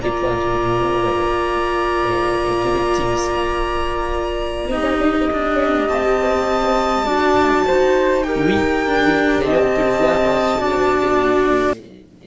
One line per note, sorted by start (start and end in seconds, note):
0.00 4.71 A#3
0.00 4.72 F4
0.00 4.69 D5
0.00 5.88 A#5
4.69 5.29 D#4
4.69 7.06 G4
4.69 7.05 D#5
5.32 5.88 D4
5.88 7.05 C4
5.88 8.23 A5
7.05 7.64 D4
7.05 8.24 F#4
7.05 7.63 D5
7.66 8.86 D#4
7.66 8.25 C5
8.23 10.58 G4
8.23 9.44 A#4
8.23 9.40 G5
8.86 9.43 D4
9.43 10.60 C4
9.43 10.60 D#5
9.43 11.73 A5
10.58 11.73 D4
10.58 11.73 F#4
10.58 11.73 D5